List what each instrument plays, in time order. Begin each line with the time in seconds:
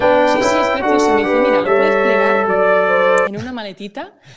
0.00 tuba B3, trombone D4, horn B4, trumpet G5
0.41 tuba C#4, trombone E4
0.80 tuba D4, trombone F#4, horn A4, trumpet F#5
1.23 trombone G4, horn B4
1.63 tuba G3, trombone A4, horn C#5, trumpet E5
2.45 tuba F#3, horn D5, trumpet D5
2.88 horn C5